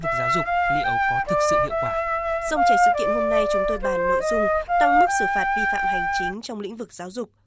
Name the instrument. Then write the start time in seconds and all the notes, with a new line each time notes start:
flute
0.02 E5
0.45 F5
0.83 G5
1.26 D5
1.69 E5
2.54 F5
2.93 D5
3.81 C5
4.20 D#5
4.68 F5
5.06 G5